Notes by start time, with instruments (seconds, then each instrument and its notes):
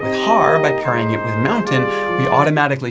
0.00 tuba C4, trombone D#4, horn G4, trumpet D#5
0.44 tuba A#3
0.84 tuba G#3, horn G#4, trumpet C5
1.64 tuba G3, trombone F4, trumpet D5
2.08 tuba F3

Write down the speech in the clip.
with har, by pairing it with mountain, we automatically